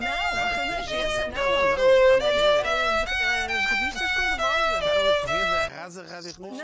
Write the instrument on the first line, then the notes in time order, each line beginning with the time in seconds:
violin
0.01 F5
0.86 D#5
1.35 C#5
1.76 C5
2.19 D5
2.64 E5
3.06 F#5
3.48 G5
3.95 F#5
4.38 E5
4.81 D5
5.27 E5